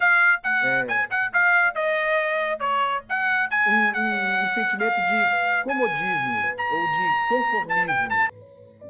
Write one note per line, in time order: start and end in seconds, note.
0.00 0.42 F5
0.43 0.87 F#5
0.87 1.09 G#5
1.10 1.32 F#5
1.33 1.74 F5
1.74 2.59 D#5
2.59 3.03 C#5
3.09 3.50 F#5
3.50 3.93 G#5
3.93 4.79 F#5
4.79 5.66 F5
5.68 6.55 G#5
6.57 7.67 A#5
7.68 7.87 A5
7.87 8.09 G5
8.09 8.30 A5